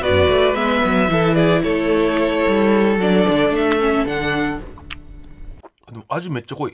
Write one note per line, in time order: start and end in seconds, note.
0.00 0.27 B3
0.00 0.54 F#4
0.00 1.10 B4
0.00 0.54 D5
0.27 0.53 A3
0.53 0.81 G#3
0.53 1.08 B3
0.53 1.34 E5
0.84 1.09 F#3
1.08 1.63 E3
1.08 2.97 E4
1.08 1.35 A4
1.34 1.62 G#4
1.34 1.61 D5
1.62 2.46 A3
1.62 4.59 A4
1.62 2.97 C#5
2.47 2.99 G3
2.99 3.26 F#3
2.99 3.79 D4
2.99 3.54 D5
3.28 3.49 D3
3.49 4.03 A3
3.49 4.06 E5
3.79 4.05 C#4
4.05 4.59 D3
4.05 4.59 D4
4.05 4.60 F#5